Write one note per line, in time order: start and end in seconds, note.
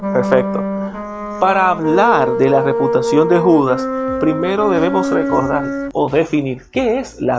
0.00 0.91 G3
0.92 1.81 G#3
1.81 3.63 A#3
3.64 4.55 C4
4.56 5.91 C#4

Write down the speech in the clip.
Perfecto. Para hablar de la reputación de Judas, primero debemos recordar o definir qué es la